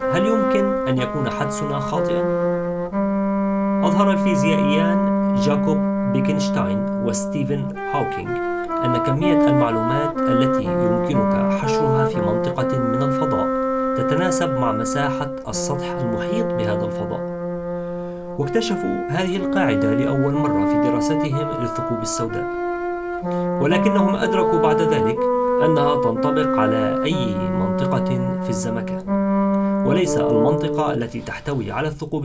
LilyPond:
\new Staff \with { instrumentName = "bassoon" } { \time 4/4 \tempo 4 = 62 c'4 gis4 f4 g4~ | g1 | g'8 f'8 e'8 d'8 e'8 c'8 f8 g8 | a8 f8 c'2. |
f2. f'4 | cis'4 d'4 e'4 f'4 | f8 g8 a4 b4 c'4 | fis2 g4 d4 | }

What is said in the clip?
هل يمكن أن يكون حدسنا خاطئا؟ أظهر الفيزيائيان جاكوب بيكنشتاين وستيفن هاوكينج أن كمية المعلومات التي يمكنك حشرها في منطقة من الفضاء تتناسب مع مساحة السطح المحيط بهذا الفضاء. واكتشفوا هذه القاعدة لأول مرة في دراستهم للثقوب السوداء. ولكنهم أدركوا بعد ذلك أنها تنطبق على أي منطقة في الزمكان، وليس المنطقة التي تحتوي على الثقوب